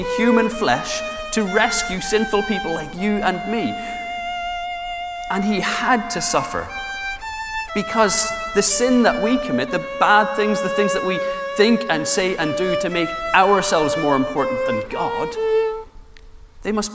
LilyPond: \new Staff \with { instrumentName = "violin" } { \time 4/4 \tempo 4 = 121 b'4 dis''2 f''4 | g''2 f''2~ | f''1~ | f''4. g''4 a''4 e''8~ |
e''4. d''2 cis''8~ | cis''1~ | cis''4 d''4 e''4 d''4~ | d''4 c''4 ais'4 a'4 | }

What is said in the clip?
human flesh to rescue sinful people like you and me. And he had to suffer because the sin that we commit, the bad things, the things that we think and say and do to make ourselves more important than God, they must